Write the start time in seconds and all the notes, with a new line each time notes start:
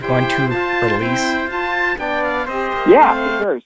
0.00 E4 G4 C5 G5
0.49 F4 A5
0.99 C4 E4 G5
1.46 F4 A5
1.96 B3 D4 D5 G5
2.23 F5
2.45 C4 G4 C5 D#5
2.73 A#3
2.97 A3 C4 F5